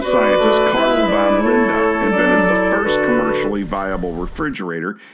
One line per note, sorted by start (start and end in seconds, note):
0.00 0.37 B3
0.00 0.71 F#4
0.00 1.40 B4
0.00 0.74 D5
0.37 0.72 A3
0.72 1.42 G#3
0.72 2.11 E4
0.72 1.07 E5
1.07 1.42 D5
1.42 2.10 A3
1.42 3.54 A4
1.42 2.11 C#5
2.10 2.80 F#3
2.10 2.47 D4
2.10 2.80 D5
2.47 2.82 E4
2.82 3.52 D3
2.82 3.52 F#4
2.82 3.53 B4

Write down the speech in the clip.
scientist Karl von Linde invented the first commercially viable refrigerator